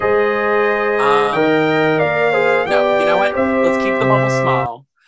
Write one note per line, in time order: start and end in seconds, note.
0.00 1.32 G#3
0.00 1.31 G#4
0.00 1.33 C5
0.00 1.32 D#5
1.32 1.99 D#3
1.32 2.32 A#4
1.32 1.98 D#5
1.32 1.99 G5
1.98 2.67 A#3
1.98 2.31 D5
1.98 2.65 F5
2.31 2.66 G#4
2.31 2.65 C5
2.66 3.34 B3
2.66 4.66 G4
2.66 3.33 D5
2.66 3.32 G5
3.33 4.00 C4
3.33 4.66 C5
3.33 4.66 E5
4.00 4.66 C3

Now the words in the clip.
Um, no, you know what? Let's keep the bubble small.